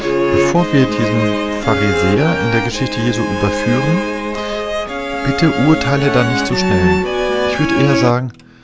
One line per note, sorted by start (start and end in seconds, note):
0.00 0.57 C#3
0.00 0.55 F4
0.00 0.56 G#4
0.00 0.54 C#5
0.55 1.62 G#3
0.55 1.61 D#4
0.55 1.64 C5
0.55 1.61 D#5
1.61 2.69 C#4
1.61 1.89 C#4
1.61 2.18 G#4
1.61 2.16 F5
1.92 2.19 C4
2.16 2.70 A#3
2.16 2.72 A#4
2.16 2.70 G5
2.70 4.86 G#3
2.70 4.34 D#4
2.70 4.86 C5
2.70 4.33 G#5
4.33 5.95 G#4
4.33 4.87 D#5
4.86 5.94 C#4
4.86 7.02 C#5
4.86 5.96 F5
5.94 6.21 A3
5.94 6.49 C#4
5.94 6.51 F#5
6.22 6.49 G#3
6.49 7.02 F#3
6.49 7.57 F#4
6.49 7.05 A5
7.02 7.56 B3
7.02 7.56 D5
7.02 8.11 G#5
7.56 8.11 C#4
7.56 8.11 E4
7.56 8.10 C#5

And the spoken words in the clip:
bevor wir diesen Pharisäer in der Geschichte Jesu überführen, bitte urteile da nicht so schnell. Ich würde eher sagen,